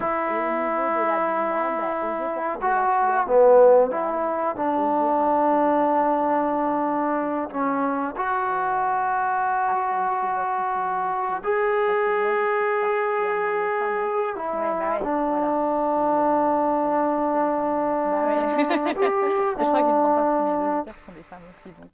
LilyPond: \new Staff \with { instrumentName = "trombone" } { \time 4/4 \tempo 4 = 92 e'1 | fis'4 b4 e'4 d'4~ | d'2.~ d'8 cis'8~ | cis'8 fis'2.~ fis'8~ |
fis'4. gis'2~ gis'8~ | gis'2 e'4 d'4~ | d'1~ | d'4 g'4 d'2 | }